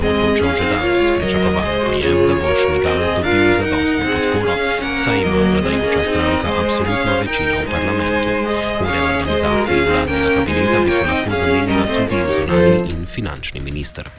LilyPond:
<<
  \new Staff \with { instrumentName = "violin" } { \time 4/4 \tempo 4 = 149 dis''4 f''2 dis''4~ | dis''4 cis''2 dis''4 | f''4 fis''2 f''4 | fis''4 dis''2.~ |
dis''4 f''4 g''4 gis''4~ | gis''4 dis''4 f''4 dis''4 | f''4 g''4 gis''4 g''4 | f''4 dis''4 cis''4 c''4 | }
  \new Staff \with { instrumentName = "violin" } { \time 4/4 gis'2 cis''4. c''16 ais'16 | c''4 gis'4 ais'4. gis'8 | ais'2 gis'2 | ais'2 gis'4. ais'8 |
c''4 cis''8 c''8 ais'4 c''4~ | c''2 cis''4 c''8 ais'8 | gis'4 ais'4 c''4 cis''8 dis''8 | gis'4 ais'8 c''8 f'8 g'8 a'4 | }
  \new Staff \with { instrumentName = "viola" } { \time 4/4 c'4 cis'8 dis'8 f'4 ais'4 | gis'8 fis'8 f'4 fis'4. gis'8 | f'4 dis'2 cis'4~ | cis'4 ais4 c'8 cis'8 dis'4 |
gis'2 dis'2~ | dis'4 gis'2~ gis'8 fis'8 | f'8 dis'8 cis'4 dis'8 f'4 dis'8 | cis'4. c'8 cis'8 dis'8 f'4 | }
  \new Staff \with { instrumentName = "cello" } { \time 4/4 gis4 cis'8 c'8 ais8 gis8 fis4 | gis4 cis4 ais4 c'4 | d'4 dis'4 c'4 cis'4 | ais4 fis4 gis8 ais8 c'4 |
gis4 cis'4 dis'4 gis4~ | gis2 cis'4 gis4 | cis'8 c'8 ais4 gis4 ais8 c'8 | cis'4 g8 a8 ais4 f4 | }
>>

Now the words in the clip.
odločal že danes, pričakovano pa je, da bo Šmigal dobil zadostno podporo, saj ima vladajoča stranka absolutno večino v parlamentu. V reorganizaciji vladnega kabineta bi se lahko zamenjala tudi zunani in finančni minister. Твистер.